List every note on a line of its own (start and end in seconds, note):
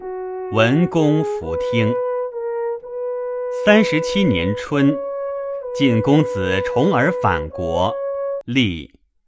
0.00 0.94 F#4
0.94 1.41 G#4
1.42 2.32 B4
2.32 2.79 A#4
2.83 4.70 B4
4.70 5.62 C#5
5.62 7.49 B4
7.50 8.41 C#5